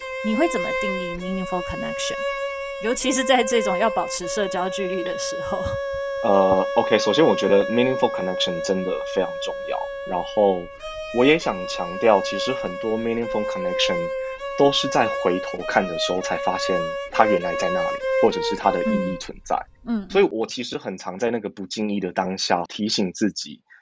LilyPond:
\new Staff \with { instrumentName = "violin" } { \time 4/4 \tempo 4 = 100 c''2 cis''2~ | cis''4 c''2 cis''4~ | cis''1~ | cis''1~ |
cis''2 dis''4 cis''4~ | cis''2 c''2 | cis''2 dis''4 cis''4~ | cis''8 c''8 cis''4 c''8 ais'8 c''4 | }